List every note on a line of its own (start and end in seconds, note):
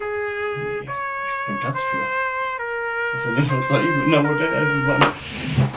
0.00 0.86 G#4
0.87 1.74 C#5
1.74 2.58 C5
2.58 3.45 A#4
3.48 4.23 C5
4.23 5.10 A#4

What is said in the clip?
Nee, habe ich keinen Platz für. Außerdem, was soll ich mit einer Modelleisenbahn?